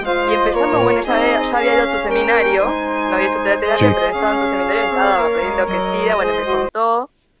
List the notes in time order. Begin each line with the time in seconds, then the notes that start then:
0.00 G#3 F4 C5 F5
0.29 D#5
0.53 A#3 A#4 C#5
1.03 C4 D#4 G#4 D#5
1.56 C#4 F5
2.07 A#3 A#4 G5
2.58 G#3 D#4 C5 G#5
3.62 G#4 D#5
4.12 C#4 C#5 F5
4.89 C4
5.14 A#3 A#4
5.42 G#3
5.67 F#3 D#5
6.18 G#3 G#4 C5
6.42 F#4